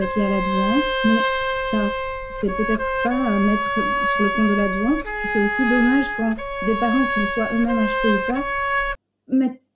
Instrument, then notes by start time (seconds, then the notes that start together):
oboe
0.00 C5
2.47 C#5
2.78 C5
3.09 C#5
5.04 G#4
6.37 C#5
7.67 C5
8.34 C#5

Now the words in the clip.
être lié à la douance, mais ça, c'est peut-être pas à mettre sur le compte de la douance, parce que c'est aussi dommage quand des parents, qu'ils soient eux-mêmes HP ou pas, mettent